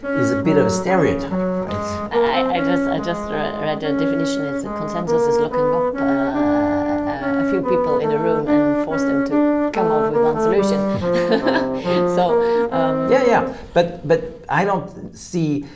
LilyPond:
\new Staff \with { instrumentName = "bassoon" } { \time 4/4 \tempo 4 = 142 cis'4 fis4 cis4 fis4 | gis4 ais8 c'8 cis'4 gis4~ | gis4 cis'2 gis4 | ais4 b4 cis'4 d'4~ |
d'4 cis'4 b4 a4 | d'4 cis'4 d'4 a4 | ais8 a8 g4 f4 c4 | f4 ais4 c'2 | }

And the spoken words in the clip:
is a bit of a stereotype. Right. I, I just I just read the definition. It's a consensus is looking up uh, uh, a few people in a room and force them to come out with one solution. so um, yeah, yeah, but but I don't see.